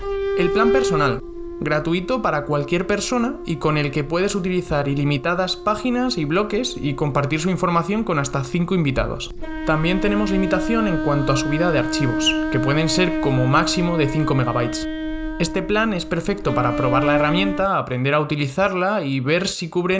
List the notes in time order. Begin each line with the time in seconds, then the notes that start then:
0.00 G4
1.17 F4
9.41 D#4
16.45 D4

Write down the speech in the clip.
El plan personal, gratuito para cualquier persona y con el que puedes utilizar ilimitadas páginas y bloques y compartir su información con hasta 5 invitados. También tenemos limitación en cuanto a subida de archivos, que pueden ser como máximo de 5 megabytes. Este plan es perfecto para probar la herramienta, aprender a utilizarla y ver si cubre